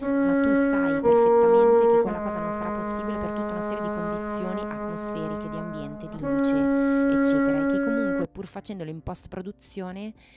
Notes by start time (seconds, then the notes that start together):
0.00 C#4
1.03 A#3
2.04 G#3
6.21 C#4